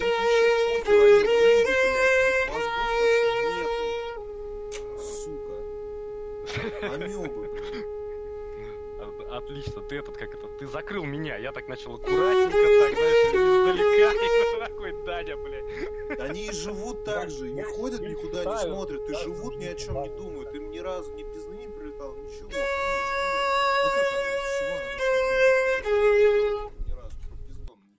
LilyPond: \new Staff \with { instrumentName = "violin" } { \time 4/4 \tempo 4 = 72 ais'4 gis'8 ais'8 c''4 ais'4~ | ais'4 gis'2.~ | gis'1~ | gis'2~ gis'8 fis'8 gis'8 ais'8 |
fis'8 gis'8 ais'8 gis'2~ gis'8~ | gis'1~ | gis'2. cis''4~ | cis''2 c''4 gis'4 | }